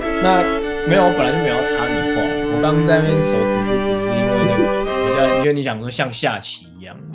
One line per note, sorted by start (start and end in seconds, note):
0.00 0.62 C#4
0.00 0.62 E4
0.00 3.06 A4
0.00 0.61 E5
0.62 2.42 D4
0.62 4.25 D4
0.62 3.04 F#5
2.42 3.03 D3
3.04 4.86 G3
3.04 4.25 G4
3.04 3.65 B4
3.66 4.84 D5
4.25 5.44 G4
4.25 4.85 B4
4.84 5.44 C4
4.84 5.44 C5
4.84 5.44 D#5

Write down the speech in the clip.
那。没有，我本来就没有要插你话了。我刚刚在那边手指指指，是因为那个，我现在因为你讲说像下棋一样，